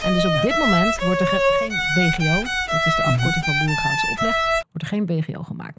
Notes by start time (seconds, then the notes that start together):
0.00 D#5
0.48 E5
0.99 C#5
1.70 F#5
2.19 G5
2.45 F#5
2.68 E5
3.18 F#5
3.42 G5
3.67 A5
4.17 E5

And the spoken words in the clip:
En dus op Ja. dit moment wordt er ge- geen BGO, dat is de Mhm. afkorting van boerengoudse opleg, wordt er geen BGO gemaakt.